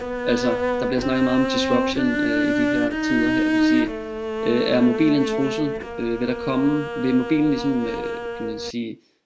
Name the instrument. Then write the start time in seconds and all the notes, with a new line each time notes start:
cello
0.00 B3
1.02 C4
1.95 D4
2.91 D#4
3.87 A3
5.82 A#3